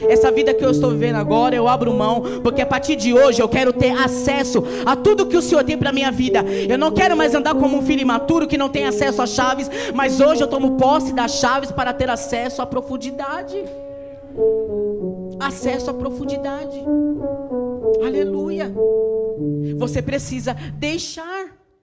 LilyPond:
\new Staff \with { instrumentName = "tuba" } { \time 4/4 \tempo 4 = 96 a4 d4 d'8 cis'8 b4 | cis'4 ais4 b2~ | b2 g4 gis8 ais8 | c'4 cis'4 gis4 cis'4 |
c'8 ais8 c'4 cis'2~ | cis'2. a8 gis8 | fis4 b4 cis'4 d'8 cis'8 | b8 a8 g4 a4 d4 | }